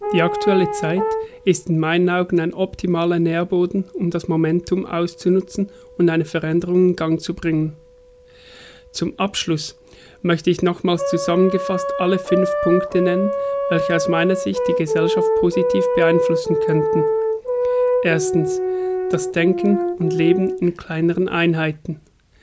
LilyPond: \new Staff \with { instrumentName = "horn" } { \time 4/4 \tempo 4 = 93 gis'4. a'8 b'2~ | b'1~ | b'1~ | b'1~ |
b'4 cis''2 d''4 | cis''2~ cis''8 b'8 a'4 | b'4. a'4. b'4 | fis'2 f'4 fis'4 | }